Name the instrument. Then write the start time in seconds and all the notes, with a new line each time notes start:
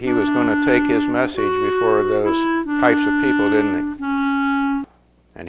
clarinet
0.03 D4
1.34 F#4
2.22 E4
2.64 D4
3.98 C#4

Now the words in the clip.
he was going to take his message before those types of people, didn't he? And